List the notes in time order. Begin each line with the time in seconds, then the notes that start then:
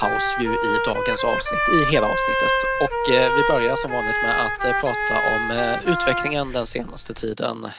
0.00 G4
0.44 A#4
0.94 B4
1.17 C5
1.44 D5
1.93 C5
2.90 A#4
3.88 G#4
4.59 G4
4.85 G#4
5.56 G4
5.85 F4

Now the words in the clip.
house view i dagens avsnitt, i hela avsnittet. Och eh, vi börjar som vanligt med att eh, prata om eh, utvecklingen den senaste tiden,